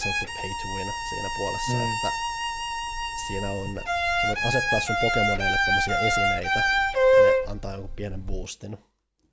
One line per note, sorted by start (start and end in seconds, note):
0.00 0.26 G#5
0.26 3.85 A#5
3.85 4.35 F5
4.35 4.86 G#5
4.86 5.37 F5
5.39 5.88 G5
5.88 6.39 F5
6.43 6.94 G5
6.94 7.45 C5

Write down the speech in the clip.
sanottu pay to win siinä puolessa, mm. että siinä on, sä voit asettaa sun Pokemoneille tuommoisia esineitä, ja ne antaa jonkun pienen boostin.